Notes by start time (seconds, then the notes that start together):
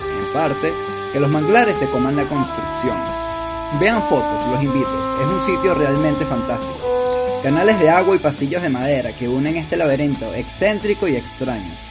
0.00 G4
1.40 G#4
2.12 G4
2.33 F4
2.47 E4
3.93 D4
4.64 C4
6.79 B3
7.48 E4